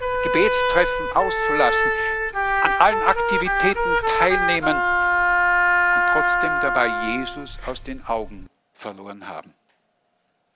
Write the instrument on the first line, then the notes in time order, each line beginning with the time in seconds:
oboe
0.00 B4
1.18 A4
2.33 G4
2.89 A4
3.15 A#4
3.45 G4
3.75 A#4
4.02 A4
4.29 G4
4.61 F4